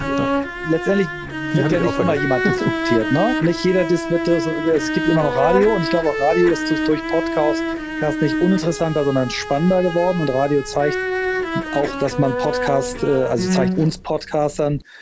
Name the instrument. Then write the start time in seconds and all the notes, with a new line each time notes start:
cello
0.00 C#4
0.43 F4
1.30 D#4
1.75 C#4
2.15 F#4
2.58 E4
3.01 D#4
3.45 E4
4.77 D#4
5.20 B3
5.64 E4
6.05 A4
6.50 D#4
6.91 E4
7.76 D#4
8.64 G#4
10.80 F#4
11.43 E4
11.63 D#4
11.87 C#4
12.09 B3
12.96 A#3
13.37 F#3